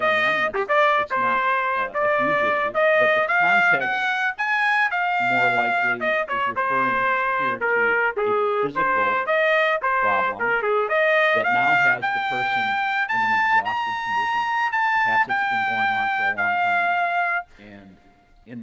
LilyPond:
\new Staff \with { instrumentName = "trumpet" } { \time 4/4 \tempo 4 = 110 dis''4 g'16 d''8. c''4. d''8~ | d''4 dis''4 f''4 fis''4 | gis''4 f''2 dis''8 cis''8 | c''2 ais'4 gis'4 |
c''4 dis''4 c''4 ais'8 gis'8 | dis''4 f''4 g''2 | a''4 ais''2 a''4 | g''2 f''2 | }